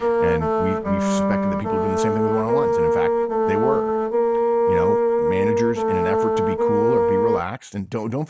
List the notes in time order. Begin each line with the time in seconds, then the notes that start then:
0.00 A#3
0.39 A3
0.84 G3
1.63 A3
2.46 A#3
3.28 A3
4.10 A#3
5.74 A3
6.56 A#3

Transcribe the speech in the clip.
and we we suspected that people are doing the same thing with one-on-ones, and in fact, they were. You know, managers in an effort to be cool or be relaxed, and don't don't